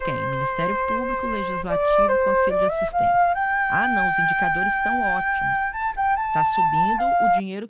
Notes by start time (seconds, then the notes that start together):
0.00 C5
1.68 D5
2.08 C5
2.50 D5
2.69 E5
2.92 F5
3.34 G5
5.73 A5
5.96 G5
6.16 A5
6.98 F5